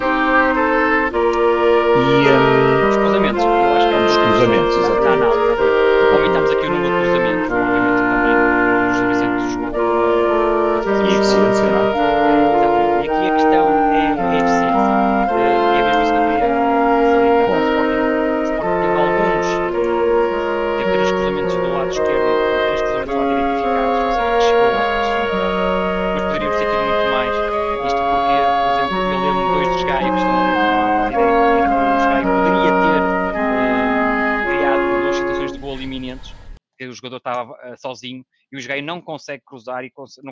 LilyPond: <<
  \new Staff \with { instrumentName = "flute" } { \time 4/4 \tempo 4 = 54 c''4 d''4 dis''4 f''8 dis''8 | d''4 c''4.~ c''16 ais'4~ ais'16~ | ais'8. d''4 dis''4 f''4 g''16~ | g''8. f''2. dis''16~ |
dis''4.~ dis''16 cis''2 dis''16~ | dis''8. f''2 dis''4~ dis''16~ | dis''4 f''4 ais''4 gis''8 fis''8 | f''4 dis''2 cis''4 | }
  \new Staff \with { instrumentName = "oboe" } { \time 4/4 g'8 a'8 ais'2 c''4~ | c''8 ais'4. a'8. f'4~ f'16~ | f'8. ais'2.~ ais'16~ | ais'8. a'8 ais'8 c''4 ais'4~ ais'16~ |
ais'8. a'4 ais'2 c''16~ | c''8. cis''2. c''16~ | c''8. cis''2~ cis''16 c''4 | cis''8 c''8 ais'4 gis'2 | }
  \new Staff \with { instrumentName = "clarinet" } { \time 4/4 dis'4 f'4 g'4 f'4~ | f'8 g'16 gis'16 g'4 f'8 dis'16 d'4~ d'16~ | d'8. f'4 g'4 d'8 f'8 dis'16~ | dis'16 d'8 c'4 f'8 dis'8 cis'4 dis'16~ |
dis'8. f'2 fis'4~ fis'16~ | fis'8. gis'4 ais'2 gis'16~ | gis'2 fis'4 dis'4 | cis'2 c'4 f'4 | }
  \new Staff \with { instrumentName = "bassoon" } { \time 4/4 c'4 ais4 a8 g8 a4 | ais4 dis4 f8. ais,4~ ais,16~ | ais,8. ais8 a8 g4 d4 dis16~ | dis8. f8 g8 a4 ais4 c'16~ |
c'8. f4 ais8 gis8 fis8 f8 dis16~ | dis8. cis'8 c'8 ais8 gis8 fis4 gis16~ | gis4 cis4 fis8 f8 fis8 gis8 | ais8 gis8 fis4 gis4 cis4 | }
>>